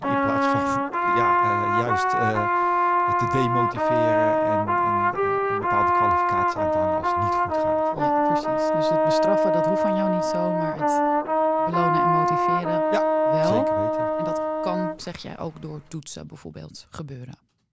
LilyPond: \new Staff \with { instrumentName = "trombone" } { \time 4/4 \tempo 4 = 128 cis'2 f'2 | fis'4 f'2. | dis'2 f'4 g'4 | f'2 dis'4 f'4 |
dis'4 d'4 dis'2~ | dis'2. d'4 | dis'4 f'2 dis'4~ | dis'1 | }